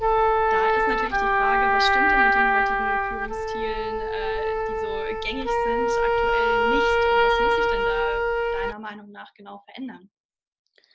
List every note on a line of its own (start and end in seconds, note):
0.00 1.09 A4
1.10 3.28 G4
3.28 5.45 A4
5.45 8.72 A#4